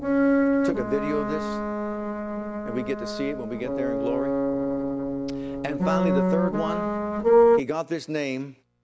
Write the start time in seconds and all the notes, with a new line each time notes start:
0.00 C#4
0.72 G#3
3.62 C#3
5.78 F#3
6.51 G#3
7.23 A#3